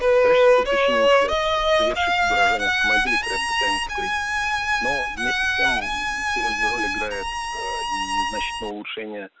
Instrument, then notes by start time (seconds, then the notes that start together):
violin
0.00 B4
0.65 C#5
1.28 D#5
1.95 F5
2.59 F#5
3.06 G#5
3.23 A#5
3.89 G#5
5.16 F#5
5.81 G#5
7.10 A#5